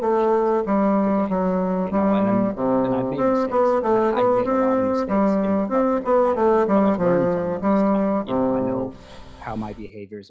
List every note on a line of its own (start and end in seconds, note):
0.00 0.63 A3
0.65 1.29 G3
1.29 1.90 F#3
1.90 2.53 G3
2.55 3.16 C3
3.16 3.48 C4
3.50 3.82 B3
3.82 4.13 A3
4.13 4.44 B3
4.44 5.07 C4
5.08 5.68 G3
5.68 6.00 C4
6.04 6.35 B3
6.35 6.66 A3
6.67 6.97 G3
6.97 7.60 F3
7.61 8.24 G3
8.26 8.89 C3